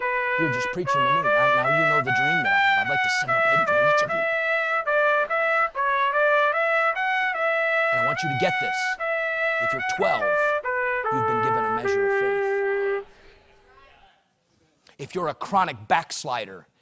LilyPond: \new Staff \with { instrumentName = "trumpet" } { \time 4/4 \tempo 4 = 147 b'2 cis''4 d''4 | e''4 fis''4 g''4 fis''4 | e''4 d''4 e''2 | d''4 e''4 cis''4 d''4 |
e''4 fis''4 e''2 | fis''2 e''2 | fis''8 e''8 d''4 b'4 a'4~ | a'4 g'2. | }